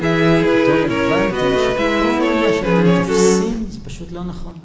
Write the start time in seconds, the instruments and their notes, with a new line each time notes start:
0.00 cello E3, viola E4, violin G#4 E5
0.44 cello E4, violin B4
0.66 cello D#4
0.87 cello C#4, violin A#4 C#5
1.30 cello B3, viola F#4, violin B4 D#5
1.54 cello A3
1.77 cello G#3, viola E4, violin E5
2.17 cello A3, violin A4 C#5
2.62 cello F3, viola C#4, violin G#4 B4
2.85 violin C#5
3.06 cello F#3, violin F#4 A4